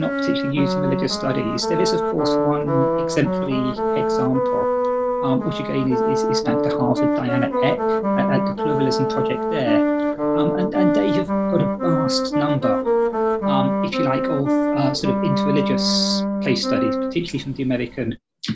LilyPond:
\new Staff \with { instrumentName = "bassoon" } { \time 4/4 \tempo 4 = 112 cis'4 fis4 gis4 a4 | d4 e4 fis8 gis8 a4 | b2 gis4 a4 | d4 d'8 cis'8 b8 a8 g4 |
a2 d'4 d4 | d'4 g4 c'4 d'8 c'8 | ais8 a8 g4 c'4 d'4 | g2. c'4 | }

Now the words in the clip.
not particularly used in religious studies. There is, of course, one exemplary example, um, which again is, is, is, back to Harvard, Diana Eck at, at the Pluralism Project there. Um, and, and they have got a vast number, um, if you like, of uh, sort of interreligious case studies, particularly from the American